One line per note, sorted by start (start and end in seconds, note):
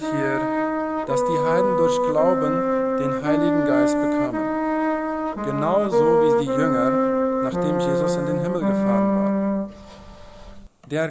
0.00 1.07 D#4
1.07 2.14 B3
2.15 3.22 C4
3.22 4.30 D4
4.31 5.36 D#4
5.36 5.89 G#3
5.90 6.43 A#3
6.45 7.51 C4
7.51 8.59 F3
8.60 9.67 G3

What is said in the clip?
hier, dass die Heiden durch Glauben den Heiligen Geist bekamen, genauso wie die Jünger, nachdem Jesus in den Himmel gefahren war. Der